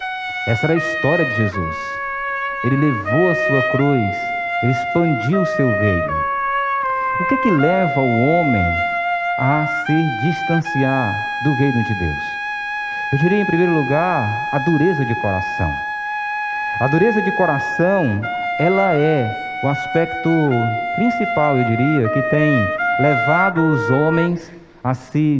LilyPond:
\new Staff \with { instrumentName = "trumpet" } { \time 4/4 \tempo 4 = 79 fis''4 dis''4 cis''2 | dis''4 f''2 dis''4 | cis''4 c''4 f''2~ | f''4 g''4 gis''2~ |
gis''1~ | gis''1 | f''4 fis''2 f''4~ | f''4 dis''4 f''4 ais'4 | }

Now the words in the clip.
Essa era a história de Jesus. Ele levou a sua cruz, ele expandiu o seu reino. O que que leva o homem a se distanciar do reino de Deus? Eu diria em primeiro lugar a dureza de coração. A dureza de coração, ela é o aspecto principal, eu diria, que tem levado os homens a se